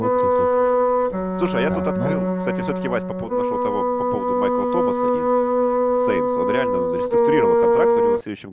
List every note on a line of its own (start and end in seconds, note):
0.00 1.09 B3
1.12 3.27 F#3
3.27 7.09 B3
7.09 8.18 A#3